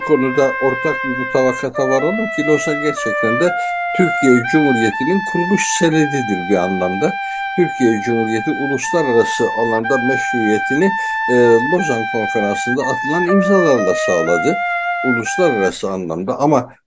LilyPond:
\new Staff \with { instrumentName = "trumpet" } { \time 4/4 \tempo 4 = 122 c''2.~ c''8 d''8 | e''2 d''4 f''4~ | f''4 g''4 a''2 | g''1~ |
g''2 a''2 | g''2 a''2 | g''2 a''4 d''4 | dis''4 f''2 g''4 | }